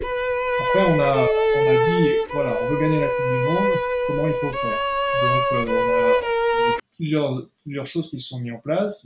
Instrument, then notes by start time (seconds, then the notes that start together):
violin
0.02 B4
1.13 A4
2.29 B4
4.52 C#5
5.66 B4
6.22 A#4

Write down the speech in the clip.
Après, on a dit, voilà, on veut gagner la Coupe du Monde. Comment il faut faire Donc, euh, on a il y a plusieurs, plusieurs choses qui se sont mises en place.